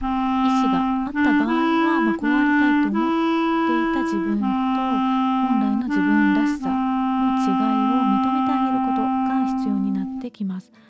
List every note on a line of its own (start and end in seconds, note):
0.01 1.10 C4
1.12 1.45 D4
1.45 2.19 E4
2.19 2.91 D4
2.91 4.37 E4
4.39 5.85 C4
5.85 6.58 D4
6.58 10.24 C4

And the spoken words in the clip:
意思があった場合は、まあ、こうありたいって思っていた自分と本来の自分らしさの違いを認めてあげることが必要になってきます。